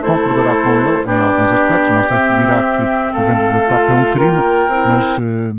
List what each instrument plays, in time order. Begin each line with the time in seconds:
0.00 bassoon A3, clarinet E4, oboe A4, flute C5
1.05 bassoon B3, clarinet D4, oboe G4, flute D5
2.08 bassoon C4, clarinet C4, flute E5
3.12 bassoon A3, oboe A4, flute F5
3.66 clarinet F4
4.16 bassoon A#3, oboe A#4, flute G5
4.67 bassoon C4, clarinet E4